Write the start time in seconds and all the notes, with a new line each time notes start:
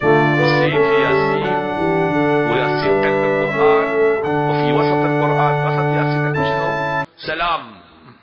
0.00 D3 A3 F4 D5
0.37 B3
0.67 A3 C#4 A4 E5
1.07 G3
1.42 F#3 D4 F#5
1.76 E3 G4
2.09 D3 A4
2.49 F#4
2.81 G3 B4 E5
3.50 A3 C#4 A4
4.23 D3 D4 F#5
6.34 C#4 E4 A5